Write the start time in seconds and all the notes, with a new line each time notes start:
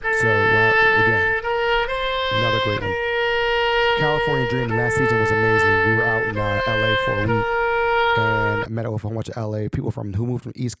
0.03 A4
1.43 A#4
1.87 C5
2.80 A#4
4.69 A4
6.35 C5
7.27 A#4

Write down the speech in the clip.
So, wow, again, another great one. California Dreaming that season was amazing. We were out in uh, LA for a week and I met up with a bunch of LA people from who moved from East